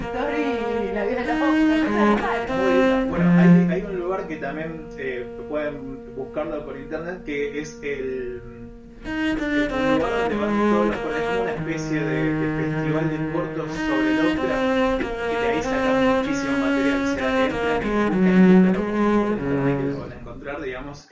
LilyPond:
\new Staff \with { instrumentName = "cello" } { \time 4/4 \tempo 4 = 96 ais2 dis'4 gis8 ais8 | c'4 f4 ais2~ | ais1~ | ais2~ ais8 dis'8 d'8 c'8 |
ais8 gis4 ais4 dis4.~ | dis2 dis'4 c'4 | ais4 c'4 cis'4. c'8 | ais8 gis8 fis4 gis4 cis4 | }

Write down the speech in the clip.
Story y la vida de Lovecraft, eso es raro. Muy linda. Bueno, hay, hay un lugar que también eh, pueden buscarlo por internet que es el eh, un lugar donde van todos los cortos. Es como una especie de, de festival de cortos sobre Lovecraft que de ahí sacas muchísimo material. O sea, entren y busquen, búsquenlo por, por internet que lo van a encontrar, digamos.